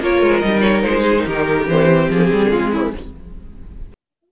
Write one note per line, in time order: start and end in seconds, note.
0.00 0.21 A#3
0.00 0.41 F4
0.00 1.03 A#4
0.00 0.39 C#5
0.21 0.42 G#3
0.39 0.83 G3
0.39 1.66 D#4
0.39 0.60 D#5
0.60 0.81 C#5
0.83 1.25 G#3
0.83 1.27 C5
1.03 1.23 G#4
1.26 1.67 D#3
1.26 2.49 G4
1.26 1.68 A#4
1.67 2.09 E3
1.67 2.94 C4
1.67 2.10 C5
2.09 2.30 F3
2.09 2.94 G#4
2.32 2.51 G3
2.49 2.93 G#3
2.49 2.70 F4
2.71 2.92 E4